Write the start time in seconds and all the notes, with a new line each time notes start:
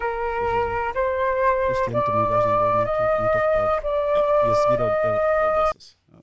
0.00 A#4
0.94 C5
1.93 D5
2.85 D#5
3.82 D5
4.77 D#5